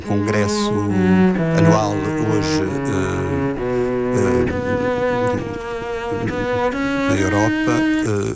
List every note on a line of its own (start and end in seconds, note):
0.04 0.90 G#3
0.90 1.34 F#3
1.37 1.79 E3
1.79 2.66 D#3
2.66 3.56 C#3
3.57 4.47 B2
4.50 5.38 B3
5.38 6.28 A#3
6.29 6.72 B3
6.72 7.16 C#4
7.16 8.06 D#4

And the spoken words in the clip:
congresso anual hoje uh, no, na Europa,